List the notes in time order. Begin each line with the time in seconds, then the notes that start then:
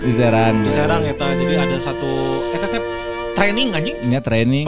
0.00 A3 C4 E4 A4
1.17 F3 F4 A4 C5
1.76 A#3 A#4 D5